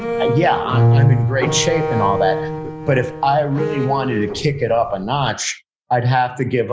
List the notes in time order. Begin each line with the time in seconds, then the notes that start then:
0.00 A#3
0.70 A#2
1.44 D#3
3.58 G#3